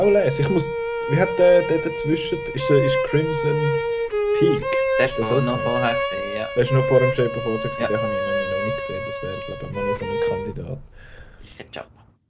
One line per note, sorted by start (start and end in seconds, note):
0.00 2.56 A#4
2.58 3.07 C5
3.07 4.10 A#4
4.10 4.61 G#4
4.61 5.09 C5
5.09 6.62 C#5
6.65 7.15 C5
7.15 9.71 C#5
9.73 9.99 B4
10.01 10.52 A#4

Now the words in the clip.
auch lesen. Ich muss. Wie hat der, der dazwischen? Ist, ist Crimson Peak? Das so noch vorher gesehen, ja. Der ist noch vor dem Shape of Water, gewesen, Ja. den habe ich nämlich noch nicht gesehen. Das wäre, glaube ich, immer noch so ein Kandidat. Ketchup.